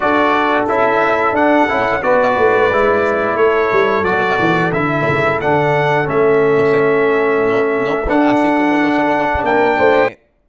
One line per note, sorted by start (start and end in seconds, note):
0.00 0.68 D4
0.00 0.67 F#4
0.00 2.03 A4
0.00 0.65 D5
0.68 1.31 C#4
0.68 1.35 E4
0.68 1.35 E5
1.31 1.65 D4
1.31 1.68 D4
1.31 2.03 F#5
1.68 2.03 C#4
1.68 2.02 E4
2.02 2.36 B3
2.02 2.70 F#4
2.02 3.37 B4
2.02 3.36 D5
2.37 2.70 A3
2.70 3.35 G#3
2.70 4.04 E4
3.35 3.69 A3
3.35 9.44 A4
3.35 4.04 C#5
3.71 4.01 G3
4.01 4.35 F#3
4.01 4.72 F#4
4.01 4.71 D5
4.39 4.72 E3
4.72 5.06 D3
4.72 5.41 E4
4.72 5.39 E5
5.07 5.40 C#3
5.40 6.08 D3
5.40 6.04 D4
5.40 6.08 F#5
6.04 8.08 A3
6.04 8.06 C#4
6.04 8.09 E5
8.07 10.08 D4
8.07 9.43 D4
8.07 9.44 F#5
9.43 9.77 A#3
9.43 9.78 A#4
9.43 10.08 G5
9.78 10.08 A3
9.78 10.08 C5